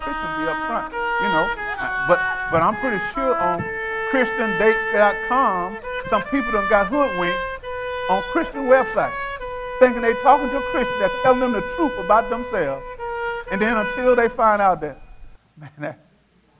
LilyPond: \new Staff \with { instrumentName = "oboe" } { \time 4/4 \tempo 4 = 134 dis'2 ais'4. gis'8 | fis'2 gis'4 e'4 | a'1~ | a'4 b'8 c''8 d''4. c''8~ |
c''4 b'2 a'4 | cis''4 b'2.~ | b'1~ | b'4 ais'4 b'2 | }